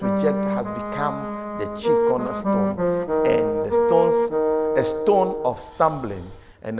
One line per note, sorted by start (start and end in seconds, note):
0.00 0.61 G3
0.63 1.82 G#3
1.82 2.13 A#3
2.17 2.43 G#3
2.43 2.74 G3
2.77 3.06 F3
3.06 3.67 D#3
3.69 4.29 A#3
4.29 5.52 D#3